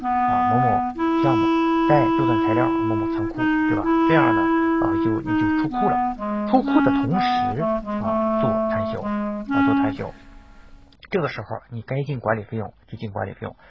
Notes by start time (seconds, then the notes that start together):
0.00 B3
0.95 E4
3.34 D#4
3.81 E4
5.22 D#4
5.68 B3
6.15 G#3
6.61 C#4
7.08 B3
7.56 A3
7.82 G#3
8.02 A3
8.98 G#3
9.46 C#4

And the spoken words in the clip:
啊某某项目。带周转材料某某仓库，对吧？这样呢，啊，就你就出库了。出库的同时啊，做摊销啊，做摊销。这个时候，你该进管理费用就进管理费用，